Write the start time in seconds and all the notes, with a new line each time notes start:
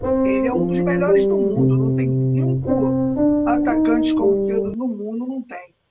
0.02 C4
0.54 F3
1.06 G3
1.56 C3
2.66 C4
3.16 D4
3.67 D#4
4.20 G3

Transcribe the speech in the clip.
ele é um dos melhores do mundo. Não tem cinco atacantes como Pedro no mundo, não tem.